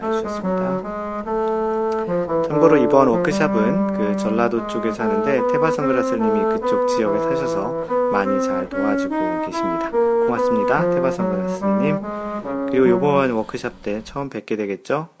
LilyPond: \new Staff \with { instrumentName = "bassoon" } { \time 4/4 \tempo 4 = 145 a8 gis8 fis4 gis4 a4~ | a4 f8 e8 d4. f8 | g2. gis4 | a4 b4 c'4 a4 |
b4 e2 b4 | c'4 cis'4 dis'4 e'4 | ais4 b4 f4 fis4 | g4 gis4 cis4 fis4 | }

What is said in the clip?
해주셨습니다. 참고로 이번 워크샵은 그 전라도 쪽에 사는데 테바 선글라스님이 그쪽 지역에 사셔서 많이 잘 도와주고 계십니다. 고맙습니다. 테바 선글라스님. 그리고 이번 워크샵 때 처음 뵙게 되겠죠?